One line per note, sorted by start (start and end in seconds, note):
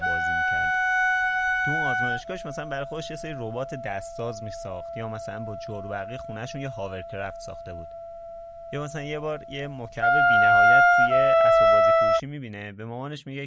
0.00 2.19 F#5
2.19 9.96 E5
10.00 11.09 F5
11.09 12.20 E5